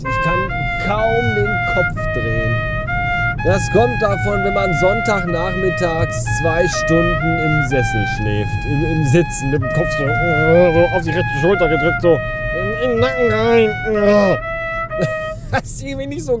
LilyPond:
\new Staff \with { instrumentName = "trumpet" } { \time 4/4 \tempo 4 = 125 c''4 f''4 fis''4 f''4 | dis''2 f''4 gis''4~ | gis''8 fis''8 f''2 dis''4~ | dis''4 gis''4 dis''4 f''4 |
g''4 gis''2. | dis''4 f''4 g''4 gis''4 | f''4 dis''2 e''4 | fis''4 dis''4 e''4 dis''4 | }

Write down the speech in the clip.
Ich kann kaum den Kopf drehen. Das kommt davon, wenn man Sonntagnachmittags zwei Stunden im Sessel schläft, im, im Sitzen, mit dem Kopf so, so, auf die rechte Schulter gedrückt, so in, in den Nacken rein. Das ist irgendwie nicht so